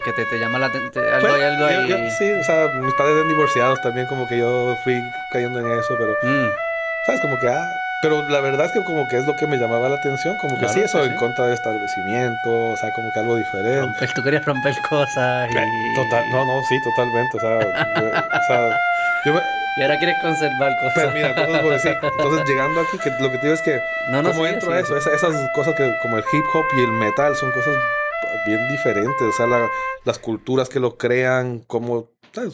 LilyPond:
\new Staff \with { instrumentName = "trumpet" } { \time 4/4 \tempo 4 = 64 cis''4 d''8 fis''8 e''4 cis''4 | fis''2 d''4 e''4 | fis''1~ | fis''2.~ fis''8 gis''8~ |
gis''8 a''2 e''4 f''8~ | f''8 g''4. f''8 e''4 c''8~ | c''8 e''2 d''8 e''4 | c''4 d''4 e''4 c''4 | }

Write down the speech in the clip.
que te, te llama la atención. Algo Pues, hay algo yo- ahí. yo- sí, o sea, mis padres eran divorciados también, como que yo fui cayendo en eso, pero. Mm. ¿Sabes? Como que, ah, pero la verdad es que como que es lo que me llamaba la atención, como que Claro, sí, eso sí, en sí. contra del establecimiento, o sea, como que algo diferente. Romper- tú querías romper cosas y... Eh, Total, no, no, sí, totalmente, o sea, yo, o sea, yo me- Y ahora quieres conservar cosas. pues mira, entonces, pues, sí, entonces llegando aquí, que lo que te digo es que, No, no, ¿cómo sigue, entro a eso? sigue. Esa- esas cosas que, como el hip hop y el metal, son cosas bien diferentes, o sea, la- las culturas que lo crean, como, ¿sabes?